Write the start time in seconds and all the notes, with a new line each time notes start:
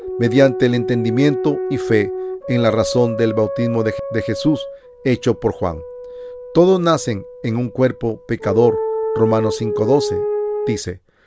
0.00 F#4
2.41 C#5
4.81 B4
8.39 A4
9.58 G#4